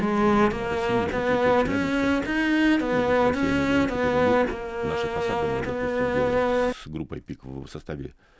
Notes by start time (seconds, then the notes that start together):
0.00 G#3
0.51 A#3
1.12 B3
1.66 C#4
2.25 D#4
2.79 B3
3.33 C#4
3.89 B3
4.50 A#3
5.64 B3